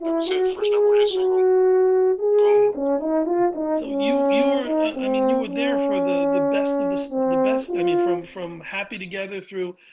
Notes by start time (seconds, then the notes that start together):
0.00 E4
0.26 F#4
0.57 G#4
1.10 F#4
2.18 G#4
2.74 C#4
2.99 D#4
3.25 F4
3.55 D#4
3.83 C#4
4.64 D#4
4.94 C4
5.46 C#4
7.09 C4
7.68 F4